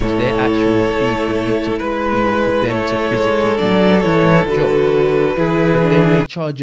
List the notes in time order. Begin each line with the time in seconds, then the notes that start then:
0.00 A2 E4 A4 C#5
0.90 A3
1.79 G#3 B4
2.67 A3 A4 C#5
3.13 G#3
3.57 F#3 D4 D5
4.00 E3 E4 C#5
4.46 D3 F#4 B4
5.36 E3 E4 G#4
5.82 D4